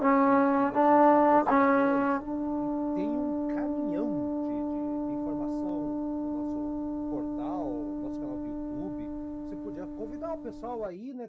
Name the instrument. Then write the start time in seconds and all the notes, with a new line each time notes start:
trombone
0.00 C#4
0.72 D4
1.49 C#4
2.19 D4